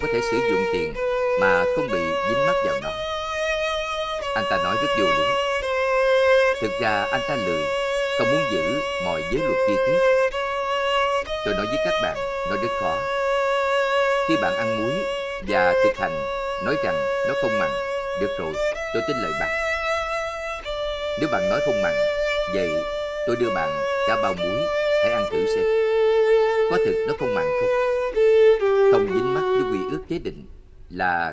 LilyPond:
\new Staff \with { instrumentName = "violin" } { \time 4/4 \tempo 4 = 64 ais'4 b'4 cis''4 dis''4~ | dis''8 cis''4. c''4 cis''4~ | cis''2 c''4 cis''4 | dis''4 cis''2.~ |
cis''8 c''8 cis''2~ cis''8. d''16 | e''2 d''2~ | d''4 cis''4 d''4 a'4~ | a'4 b'4 a'8 g'8 fis'4 | }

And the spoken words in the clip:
có thể sử dụng tiền mà không bị dính mắc vào nó. Anh ta nói rất vô lý. Thực ra anh ta lười, không muốn giữ mọi giới luật chi tiết. Tôi nói với các bạn, nó rất khó. Khi bạn ăn muối và thực hành nói rằng nó không mặn, được rồi, tôi tin lời bạn. Nếu bạn nói không mặn, vậy tôi đưa bạn cả bao muối, hãy ăn thử xem. Có thực nó không mặn không? Không dính mắc với quy ước chế định là